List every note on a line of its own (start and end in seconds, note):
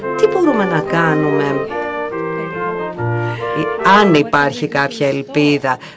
0.00 0.42 A3
0.00 0.43 C4
0.00 0.42 F4
0.00 0.42 C5
0.42 0.87 B3
0.42 0.85 D4
0.42 1.67 G4
0.42 0.84 D5
0.85 1.27 C4
0.85 1.26 C4
0.85 1.69 D#5
1.26 1.47 G3
1.26 1.46 A#3
1.46 1.70 A3
1.46 1.67 C4
1.69 2.10 A#3
1.69 2.10 D4
1.69 1.90 F4
1.69 2.11 D5
1.93 2.50 A#4
2.10 2.52 E3
2.10 2.52 G4
2.10 2.95 C5
2.50 2.97 F3
2.50 2.74 F4
2.50 2.92 A4
2.78 2.96 D#4
2.94 3.37 A#2
2.94 3.38 D4
2.94 3.36 F4
2.94 3.39 A#4
3.37 3.58 A#3
3.37 3.79 F4
3.37 4.19 A#4
3.37 3.79 D5
3.59 3.79 A3
3.79 4.19 G3
3.79 4.19 G4
3.79 4.19 E5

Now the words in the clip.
Τι μπορούμε να κάνουμε αν υπάρχει κάποια ελπίδα